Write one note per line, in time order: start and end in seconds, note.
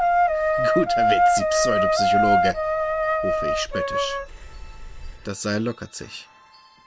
0.00 0.28 F5
0.28 0.84 D#5
0.85 1.39 F5
1.39 1.96 D#5
1.96 2.52 F5
2.53 3.66 D#5
3.71 4.27 C#5